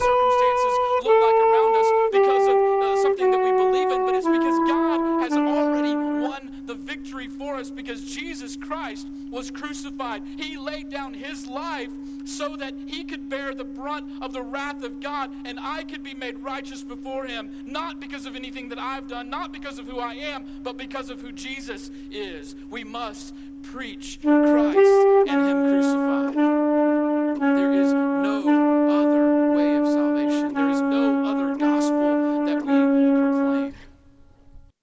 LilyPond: \new Staff \with { instrumentName = "saxophone" } { \time 4/4 \tempo 4 = 57 b'4 a'4 g'4 fis'4 | e'4 d'4 cis'2~ | cis'1~ | cis'1~ |
cis'1~ | cis'2. d'8 g'8 | cis'4 d'4 cis'4 d'4~ | d'4 cis'4 d'4 cis'4 | }